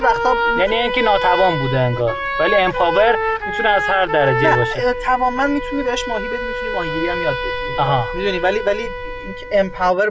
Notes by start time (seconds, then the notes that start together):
0.00 A#4
0.65 B4
2.07 C#5
2.72 B4
3.05 A4
3.40 G#4
4.07 A4
4.79 B4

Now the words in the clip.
وقتا یعنی اینکه ناتوان بوده انگار. ولی امپاور می‌تونه از هر درجه باشه. توانمند می‌تونی بهش ماهی بدی می‌تونی ماهیگیری هم یاد بدی. می‌دونی ولی ولی اینکه امپاور